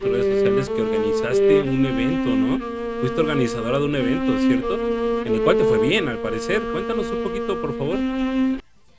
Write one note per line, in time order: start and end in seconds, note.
0.01 0.66 G3
0.66 1.30 A3
1.30 1.63 G3
1.65 2.60 C4
2.60 3.91 A#3
3.98 4.62 C4
4.62 5.25 A#3
5.25 5.91 A3
5.95 7.90 A#3
7.90 8.56 C4